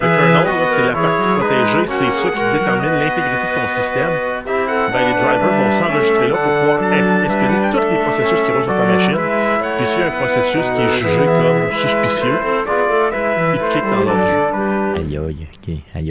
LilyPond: <<
  \new Staff \with { instrumentName = "trumpet" } { \time 4/4 \tempo 4 = 128 e''4 dis''4 cis''4 b'4 | fis''2 dis''2~ | dis''4. e''8 fis''4. e''8~ | e''4. fis''4 a''4 e''8 |
fis''16 g''16 e''2 d''4 e''8~ | e''8 fis''2. e''16 fis''16 | e''2 c''4 d''4 | e''4 c''4 d''4 b'4 | }
  \new Staff \with { instrumentName = "clarinet" } { \time 4/4 b'4. ais'8 gis'2 | fis'8 gis'8 ais'4 b'2~ | b'4. g'8 a'8 b'4.~ | b'8 a'2. b'8~ |
b'8 a'2. b'8~ | b'8 cis''4 b'4. a'8 gis'8~ | gis'4 b'4. a'8 gis'8 a'8 | b'4. a'16 g'16 a'4 g'4 | }
  \new Staff \with { instrumentName = "trombone" } { \time 4/4 gis'4 fis'4 e'4 dis'4 | cis'4 fis'2.~ | fis'4. e'4 d'4.~ | d'8 cis'4 d'2~ d'8~ |
d'4. cis'4 fis'4 e'8~ | e'2~ e'8 dis'4 b8~ | b4 e'2 f'4 | e'2 d'2 | }
  \new Staff \with { instrumentName = "cello" } { \time 4/4 e4 b4 e8 fis8 gis4 | ais4 gis8 fis8 b2~ | b4. c'4 b8 a8 g8~ | g8 a4 d4 fis4 g8~ |
g8 a2 fis4 gis8~ | gis8 a4 b4 b,4 e8~ | e4 gis4 a8 c'8 b8 a8 | gis8 e8 a8 g8 fis8 d8 g4 | }
>>